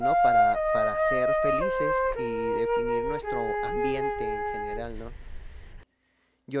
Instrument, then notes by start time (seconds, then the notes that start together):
flute
0.00 F5
0.54 D#5
1.60 C5
2.15 A#4
3.22 G#4